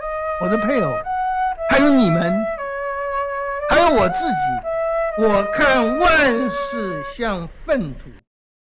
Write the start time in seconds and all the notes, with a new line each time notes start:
0.00 D#5
1.03 F#5
1.56 E5
2.57 C#5
3.60 D5
3.83 E5
4.09 F#5
4.63 E5
5.11 D#5
6.14 C#5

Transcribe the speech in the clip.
我的配偶，还有你们。还有我自己，我看万事像粪土，